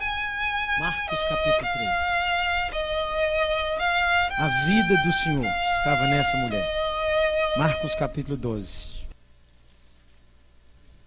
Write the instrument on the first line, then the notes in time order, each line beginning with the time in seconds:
violin
0.00 G#5
1.08 D#5
1.62 F5
2.72 D#5
3.79 F5
4.29 G5
5.42 F5
6.50 D#5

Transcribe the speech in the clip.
Marcos capítulo 13. A vida do Senhor estava nessa mulher. Marcos capítulo 12.